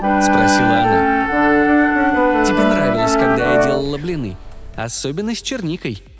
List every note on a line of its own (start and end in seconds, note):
0.00 0.82 G3
0.00 0.87 D4
0.00 0.82 B4
0.00 1.26 G5
0.82 1.24 A3
0.82 1.30 C#4
0.82 2.09 A4
1.26 1.66 D3
1.26 2.98 D4
1.26 2.53 F#5
1.66 1.87 D4
1.94 2.13 C#4
2.13 2.32 B3
2.13 2.96 B4
2.32 2.53 A3
2.54 2.97 G3
2.54 3.38 E5
2.96 3.40 A3
2.96 3.40 C#4
2.96 3.18 A4
3.19 3.37 G4
3.37 3.83 D3
3.37 3.82 A3
3.37 3.79 F#4
3.37 3.81 D5